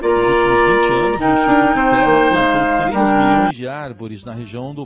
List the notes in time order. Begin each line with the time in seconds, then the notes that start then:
0.00 A#3 F4 D5 A#5
1.19 D#4 A#4 G5
1.46 D4
1.74 C4 C5
2.05 A#3
2.32 G#3 F5
2.90 G3 D4 A#4 G5